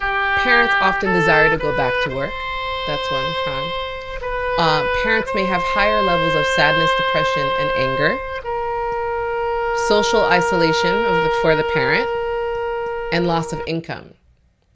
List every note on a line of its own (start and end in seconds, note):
0.00 1.04 G4
1.04 1.56 A4
1.59 2.09 B4
2.09 4.20 C5
4.21 5.25 B4
5.25 8.41 C5
8.44 13.67 A#4